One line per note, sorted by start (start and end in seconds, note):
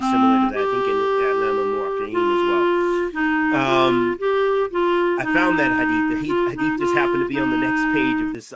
0.00 0.52 C4
0.53 2.10 G4
2.11 3.12 F4
3.12 3.64 D#4
3.65 4.17 F4
4.18 4.70 G4
4.70 5.21 F4
5.21 6.25 D#4
6.25 6.51 F4
6.54 6.77 D#4
6.77 7.29 F4
7.31 8.35 D#4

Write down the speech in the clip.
similar to that, I think in I'lam al-Muwaqqi'in as well. Um, I found that hadith. The hadith just happened to be on the next page of this